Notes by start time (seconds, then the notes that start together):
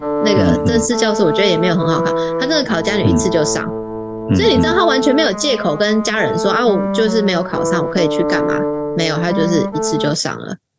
0.00 D3
0.90 A3
1.74 E3
2.65 A2
4.40 A3
5.30 G#3
6.16 A3
6.65 G3
7.04 F#3
7.50 E3
7.93 D3
9.27 G3
9.71 A3